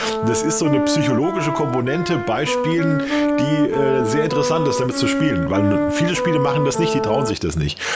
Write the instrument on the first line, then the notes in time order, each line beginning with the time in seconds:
bassoon
0.00 A3
0.61 D4
1.22 E4
1.85 F4
2.44 B3
2.76 C#4
3.07 D4
3.71 A3
4.27 B3
4.88 C#4
5.51 D4
6.13 B3
6.72 A3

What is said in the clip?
Das ist so eine psychologische Komponente bei Spielen, die äh, sehr interessant ist, damit zu spielen, weil viele Spiele machen das nicht, die trauen sich das nicht.